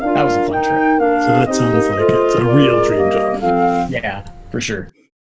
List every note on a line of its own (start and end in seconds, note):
0.00 0.50 D4
0.00 0.51 F4
0.00 1.21 A#4
0.00 0.48 F5
0.50 0.98 D#4
0.50 0.99 G5
0.98 1.46 A#3
0.98 1.46 D4
0.98 1.45 F5
1.23 1.47 G#4
1.45 1.70 C4
1.45 1.95 D#4
1.45 1.95 G4
1.45 2.42 D#5
1.73 1.97 A#3
1.95 2.43 A3
1.95 2.93 F4
1.95 2.43 C5
2.43 2.67 A#3
2.43 3.39 A#4
2.43 2.89 D5
2.68 2.92 G#3
2.89 3.41 G3
2.89 3.41 A#3
2.89 3.37 D#5
3.39 3.90 F3
3.39 3.89 C4
3.39 3.88 A4
3.39 3.88 F5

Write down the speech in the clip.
That was a fun trip. So that sounds like it's a real dream job. Yeah, for sure.